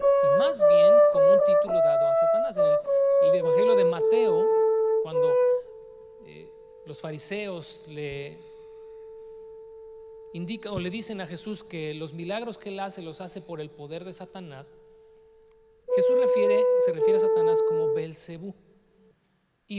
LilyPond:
\new Staff \with { instrumentName = "horn" } { \time 4/4 \tempo 4 = 106 cis''4 d''4 cis''8 d''8 e''4~ | e''8 d''8 cis''4 b'4 a'4~ | a'4 b'4 a'2~ | a'1~ |
a'1~ | a'1~ | a'1 | b'2 a'2 | }